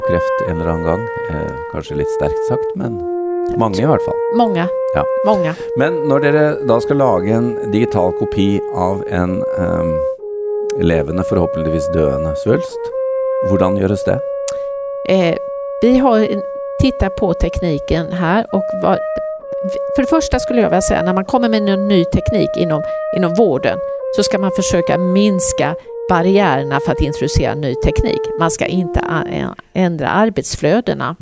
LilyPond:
\new Staff \with { instrumentName = "horn" } { \time 4/4 \tempo 4 = 65 c''8 ais'4. a'4 f'4 | ais'4 c''4 ais'4 gis'4~ | gis'2 c''4 gis'4 | cis''4. c''16 ais'16 c''4 cis''4~ |
cis''1 | dis''4 cis''4 dis''4 cis''4 | dis''4. cis''8 c''2 | ais'2 a'4 f'4 | }